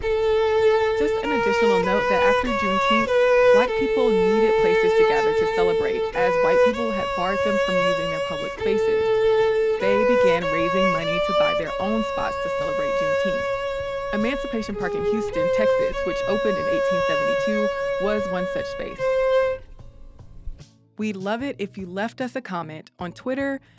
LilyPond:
\new Staff \with { instrumentName = "violin" } { \time 4/4 \tempo 4 = 98 a'2 ais'4 b'4 | cis''4 b'4 a'2~ | a'2 b'4 cis''4~ | cis''2 a'2 |
b'4 cis''4 d''4 cis''4~ | cis''1 | gis'4 c''4 cis''2~ | cis''2. c''4 | }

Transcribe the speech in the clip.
Just an additional note that after Juneteenth, Black people needed places to gather to celebrate, as white people had barred them from using their public spaces. They began raising money to buy their own spots to celebrate Juneteenth. Emancipation Park in Houston, Texas, which opened in 1872, was one such space. We'd love it if you left us a comment on Twitter,